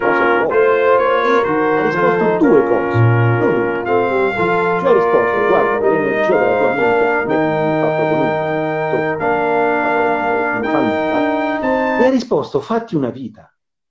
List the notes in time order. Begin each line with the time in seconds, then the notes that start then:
0.00 A#3 C#4 F4 A#4
0.49 A3 F4 C5
0.98 A#3 C#5
1.23 A#4
1.43 D#3 F#4 C5
1.92 F3 F4 A4
2.19 D#4
2.41 A#3 C#4 F4 A#4
2.93 A#2
3.39 A#3
3.85 A3 C4 F5
4.09 G3 G4
4.35 F3 F4 A4
4.83 A#3 A#4 D5
5.31 G#3
5.79 G3 D#4 D#5
6.28 G#3 C5 F5
6.77 A#3 D4 A#4
7.24 D#3 D#4 G5
9.19 A#3 D4 F5
10.62 D#4 G5
11.11 D4
11.61 C4 C5 A5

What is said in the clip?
cosa più ovvia e ha risposto due cose, non una. Cioè ha risposto, guarda, l'energia della tua minchia a me non mi fa proprio nulla, no? Tocca, non, mi, non mi fa nulla, e ha risposto, fatti una vita.